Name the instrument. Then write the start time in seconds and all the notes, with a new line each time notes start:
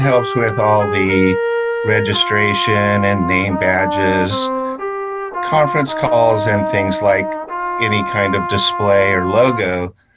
trombone
0.00 G4
0.79 G#4
1.08 A#4
2.13 F4
3.49 D#4
3.76 D4
4.28 C4
4.78 G4
5.34 F4
5.87 D#4
7.49 F4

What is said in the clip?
helps with all the registration and name badges, conference calls, and things like any kind of display or logo